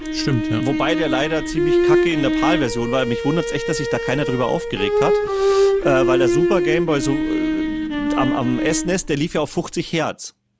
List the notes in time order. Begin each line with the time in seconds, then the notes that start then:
0.00 D#4
1.56 F4
2.12 D#4
2.65 A#4
4.76 G#4
5.27 G4
5.82 F4
6.86 D#4
7.90 D4
8.41 D#4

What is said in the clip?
Stimmt, ja. Wobei der leider ziemlich kacke in der PAL-Version war. Mich wundert's echt, dass sich da keiner drüber aufgeregt hat, äh, weil der Super Game Boy so äh, am, am SNES, der lief ja auf 50 Hertz.